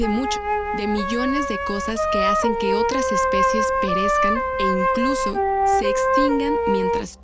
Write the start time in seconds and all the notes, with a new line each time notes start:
0.01 G#4
0.97 C#5
1.94 D#5
2.42 A#4
2.90 C5
3.87 D5
4.34 C5
5.33 G4
5.82 C5
6.28 A#4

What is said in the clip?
de mucho, de millones de cosas que hacen que otras especies perezcan e incluso se extingan mientras